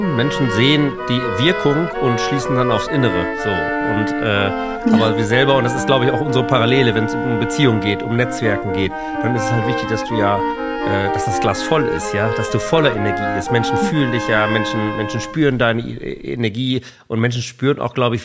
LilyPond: <<
  \new Staff \with { instrumentName = "flute" } { \time 4/4 \tempo 4 = 125 cis''2 dis''4 e''4 | fis''4 d''4 e''4 f''4~ | f''2. g''4~ | g''4 f''2.~ |
f''2~ f''8 g''4.~ | g''8 gis''8 ais''4 gis''4 g''4 | gis''2 dis''4 f''4 | g''4 gis''2. | }
  \new Staff \with { instrumentName = "oboe" } { \time 4/4 ais'2 b'2 | cis''4 b'4 a'2~ | a'4 c''4 ais'2~ | ais'1~ |
ais'2.~ ais'8 c''8~ | c''4 ais'2. | gis'8 ais'8 c''4. ais'8 gis'4 | ais'4 c''2. | }
  \new Staff \with { instrumentName = "clarinet" } { \time 4/4 fis'2. gis'4 | fis'2 e'4 d'4~ | d'4 c'4 d'4 dis'4~ | dis'4 d'2.~ |
d'4 dis'8 f'8 d'8 dis'4.~ | dis'4 f'8 d'8 dis'8 f'8 g'8 f'8 | dis'4 gis'4. fis'8 f'8 dis'8 | cis'4 dis'2. | }
  \new Staff \with { instrumentName = "bassoon" } { \time 4/4 fis2 b8 ais8 gis4 | ais4 b4 cis'4 d'4~ | d'4 a4 ais4 dis8 f8 | g8 dis8 ais2.~ |
ais4 c'8 d'8 ais8 dis'8 d'8 c'8 | ais8 c'8 d'8 ais8 c'8 d'8 dis'8 cis'8 | c'8 ais8 gis8 ais8 gis4 cis'8 c'8 | ais4 gis2. | }
>>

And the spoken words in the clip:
Menschen sehen die Wirkung und schließen dann aufs Innere. So. Und äh, aber ja. wir selber, und das ist, glaube ich, auch unsere Parallele, wenn es um Beziehungen geht, um Netzwerken geht, dann ist es halt wichtig, dass du ja dass das Glas voll ist, ja, dass du voller Energie ist. Menschen fühlen dich ja, Menschen, Menschen spüren deine Energie und Menschen spüren auch, glaube ich,